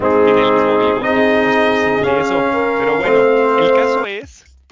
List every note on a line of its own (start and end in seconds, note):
0.00 0.98 G#3
0.00 1.01 C4
0.00 1.01 D#4
0.00 1.02 G#4
0.98 2.00 C4
0.98 2.02 D#4
0.98 2.53 G#4
0.98 2.03 D#5
2.02 3.04 C#4
2.02 4.04 F5
2.53 3.03 A#4
3.03 4.04 A3
3.03 4.04 C4
3.03 4.04 C5